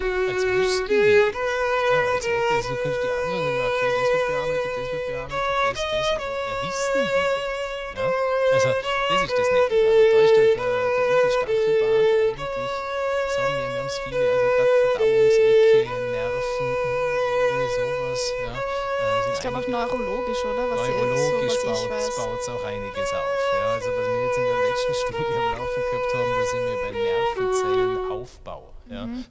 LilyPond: \new Staff \with { instrumentName = "violin" } { \time 4/4 \tempo 4 = 68 fis'4 gis'8 b'4 ais'8 b'4~ | b'2 cis''8 dis''8 cis''4~ | cis''4 c''4 cis''8 b'8 a'4 | b'4 a'4 cis''2 |
b'4 a'4 b'2~ | b'4 cis''4 b'2~ | b'2 cis''4 b'4~ | b'8 ais'8 b'4. ais'8 fis'4 | }